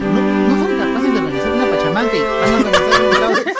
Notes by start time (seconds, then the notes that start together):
0.00 G3 B3 D4 G4
0.64 C4 E4
0.99 F#4
1.29 B3 D4 G4 D5
1.97 A3 A4 C5 E5
2.27 G4
2.62 B3 F#4 B4 D5